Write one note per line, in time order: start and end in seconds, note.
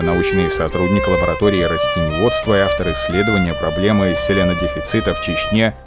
0.00 0.68 G4
0.71 1.41 C5
1.41 2.09 D5
2.09 2.44 D#5
2.45 2.80 D5
2.81 3.11 D#5
3.11 3.46 F5
3.49 4.87 D5
4.87 5.57 D#5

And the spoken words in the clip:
научный сотрудник лаборатории растеневодства и автор исследования проблемы селенодефицита в Чечне